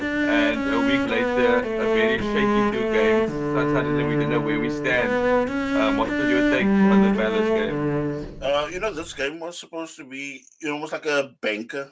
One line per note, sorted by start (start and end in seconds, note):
0.00 0.54 D4
0.54 1.08 C#4
1.08 1.63 B3
1.63 2.18 A3
2.20 2.73 G#3
2.73 3.28 A3
3.28 4.93 D3
4.96 5.47 B3
5.47 6.02 C#4
6.08 6.59 D4
6.59 7.14 G3
7.14 7.67 A3
7.67 8.22 D3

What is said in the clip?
and a week later, a very shaky two games. So suddenly, we don't know where we stand. Um, what was your take on the Palace game? Uh, you know, this game was supposed to be you know, almost like a banker.